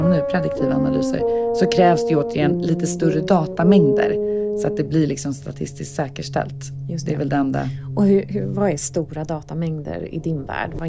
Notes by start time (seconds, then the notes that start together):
0.00 C#4
0.58 C4
1.18 A#3
2.40 F3
2.99 F#3
3.62 G#3
4.81 C#3